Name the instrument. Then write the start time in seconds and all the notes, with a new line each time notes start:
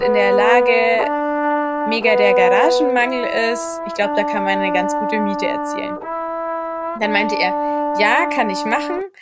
trombone
0.00 B3
1.00 D4
2.02 B3
3.01 E4
4.00 D4
6.02 E4
7.01 D4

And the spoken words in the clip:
in der Lage mega der Garagenmangel ist. Ich glaube, da kann man eine ganz gute Miete erzielen. Dann meinte er, ja, kann ich machen,